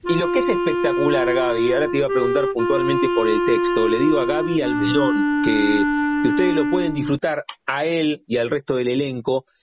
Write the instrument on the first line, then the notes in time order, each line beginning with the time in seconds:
clarinet
0.03 F4
2.05 G4
2.55 F4
4.60 D4